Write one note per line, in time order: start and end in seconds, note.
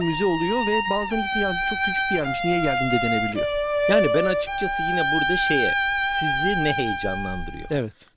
0.00 1.10 A#5
1.10 2.21 G5
2.23 3.34 F5
3.35 4.45 D5
4.45 7.78 G5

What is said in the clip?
müze oluyor ve bazen gitti yani çok küçük bir yermiş niye geldim de denebiliyor. Yani ben açıkçası yine burada şeye sizi ne heyecanlandırıyor? Evet.